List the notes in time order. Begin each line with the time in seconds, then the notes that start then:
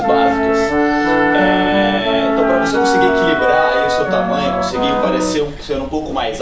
0.00 A3 C#4 A4 F5
0.36 E5
0.67 D3 D4 F#5
1.03 E3
1.37 F#3
1.71 G3
2.00 A3 C#4 E5
2.41 G4
2.72 A#3 F#4 F#5
3.07 E5
3.36 B3 D#5
4.04 F#3 A#3 C#5
4.41 E4
4.71 G#3 B3 D#4 B4
5.03 F#3 D#4